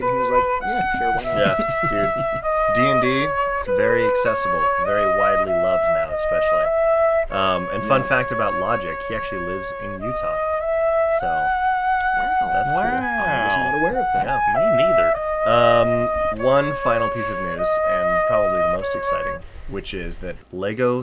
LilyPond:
\new Staff \with { instrumentName = "flute" } { \time 4/4 \tempo 4 = 99 b'4 fis''4 e''2 | dis''4 cis''4 b'4 cis''4 | dis''4 e''4 dis''4 e''4 | cis''1~ |
cis''8 dis''4 e''4 fis''4.~ | fis''4. gis''4. fis''8 gis''8 | e''4 dis''2 cis''4~ | cis''4 dis''2 cis''4 | }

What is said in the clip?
And he was like, yeah, sure, why not? Yeah, dude. D and D, it's very accessible, very widely loved now, especially. Um, and fun Yeah. fact about Logic, he actually lives in Utah, so Wow. that's wow. I was not aware of that. Yeah. Me neither. Um, one final piece of news, and probably the most exciting, which is that Lego